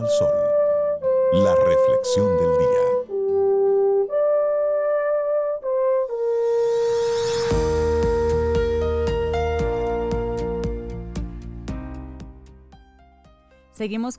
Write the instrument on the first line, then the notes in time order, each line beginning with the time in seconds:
horn
0.00 D5
1.01 C5
2.02 B4
3.08 G4
4.09 D5
5.62 C5
6.09 A#4